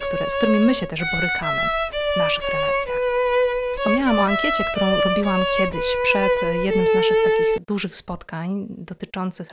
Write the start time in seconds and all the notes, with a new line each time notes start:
0.00 C#5
0.98 F#5
1.42 E5
1.92 D5
2.40 C#5
2.86 B4
3.76 C#5
4.05 D5
4.27 E5
4.75 D5
5.23 C#5
5.72 B4
6.68 A4